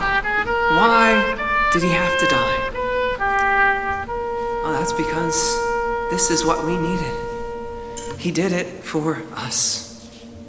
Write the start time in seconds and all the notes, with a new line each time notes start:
0.00 G4
0.23 G#4
0.45 A#4
0.90 C5
1.37 D5
1.80 C5
2.73 B4
3.19 G4
4.07 A#4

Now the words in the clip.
Why did he have to die? Well, that's because this is what we needed. He did it for us.